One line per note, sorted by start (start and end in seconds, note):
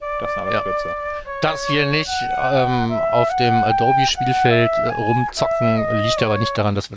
0.00 1.24 D5
1.24 2.05 C#5
2.05 2.87 F#5
2.88 3.29 E5
3.29 3.69 F#5
3.69 4.10 G5
4.15 4.50 F#5
4.50 4.89 E5
4.89 5.30 G#5
5.36 5.76 E5
5.76 6.17 D#5
6.17 6.57 C#5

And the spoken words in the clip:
Das in aller ja. Kürze. Dass wir nicht ähm, auf dem Adobe-Spielfeld äh, rumzocken, liegt aber nicht daran, dass wir